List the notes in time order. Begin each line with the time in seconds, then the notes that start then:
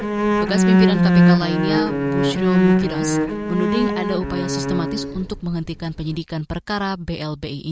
0.00 G#3
0.47 F#3
0.93 F3
1.40 D#3
1.88 C#3
2.34 F#3
2.82 D#3
3.28 G#3
4.20 C#3